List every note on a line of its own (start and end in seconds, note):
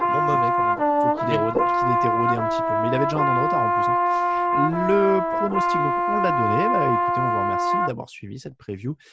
0.00 0.78 F4
0.78 1.16 D4
1.16 1.55 E4
1.58 2.36 F4
2.36 3.15 E4
3.17 4.72 F4
4.72 5.50 E4
5.53 7.90 F4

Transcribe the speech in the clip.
Mon mauvais, comme on dit. Faut qu'il ait, qu'il ait été rodé un petit peu. Mais il avait déjà un an de retard en plus. Hein. Le pronostic, donc, on l'a donné. Bah, écoutez, on vous remercie d'avoir suivi cette preview